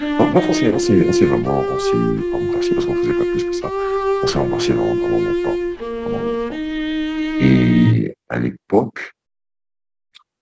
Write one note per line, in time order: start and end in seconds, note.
0.00 0.35 D4
0.35 0.72 D#4
0.73 1.44 F4
1.44 2.16 G4
2.18 3.61 F4
3.61 4.32 G4
4.32 5.76 F4
5.80 6.51 A#3
6.51 7.94 D#4